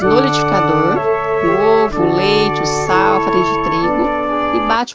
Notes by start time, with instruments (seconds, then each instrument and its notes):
0.00 tuba D3, saxophone A4, flute D5, trumpet F#5
0.95 tuba A3, flute C#5, trumpet E5
1.42 saxophone G4
1.89 tuba D3, saxophone F#4, flute A4, trumpet D5
2.87 tuba A3, saxophone E4, trumpet C#5
3.81 tuba B3, saxophone D4, trumpet D5
4.27 flute G#4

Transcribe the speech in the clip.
no liquidificador, o ovo, o leite, o sal, a farinha de trigo e bate